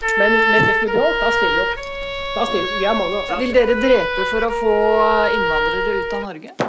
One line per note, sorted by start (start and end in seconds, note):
0.01 0.87 A4
0.87 1.76 A#4
1.76 3.55 C#5
3.58 4.48 B4
4.48 6.26 A#4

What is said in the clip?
Men, men hvis det blir bråk, da stiller vi opp. Da stiller vi. Vi er mange. Altså. Vil dere drepe for å få innvandrere ut av Norge?